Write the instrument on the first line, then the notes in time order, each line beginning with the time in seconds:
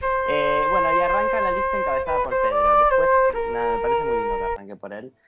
flute
0.01 C5
2.05 B4
2.30 C5
2.51 D5
2.90 C5
3.33 A#4